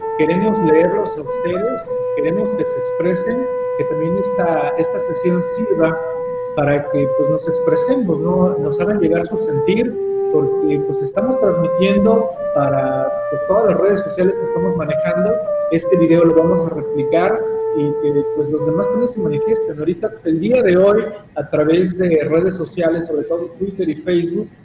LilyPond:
\new Staff \with { instrumentName = "horn" } { \time 4/4 \tempo 4 = 97 a'2 b'8 e''8 b'4~ | b'1~ | b'2. c''4 | b'4 gis'2 a'4 |
g'2 c''2 | d''2. ais'4 | dis''4 d''8 c''8 b'4 a'4~ | a'2 b'4 a'4 | }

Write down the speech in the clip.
Queremos leerlos a ustedes, queremos que se expresen, que también esta, esta sesión sirva para que pues, nos expresemos, ¿no? nos hagan llegar su sentir, porque pues estamos transmitiendo para pues, todas las redes sociales que estamos manejando. Este video lo vamos a replicar y que pues los demás también se manifiesten. Ahorita, el día de hoy, a través de redes sociales, sobre todo Twitter y Facebook,